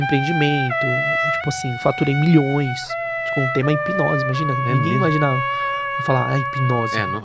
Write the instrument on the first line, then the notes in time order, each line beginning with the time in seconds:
trumpet
0.00 G5
0.70 E5
1.41 F#5
2.88 E5
3.61 D5
4.33 C#5